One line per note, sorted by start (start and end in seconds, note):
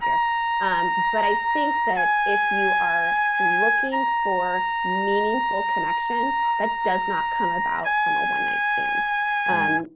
0.00 1.96 A#5
1.96 3.91 G#5
3.91 7.84 A#5
7.84 9.81 G#5